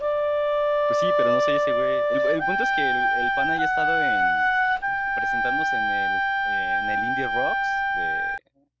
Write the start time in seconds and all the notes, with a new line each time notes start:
0.00 D5
2.39 G5
3.58 F#5
4.81 G5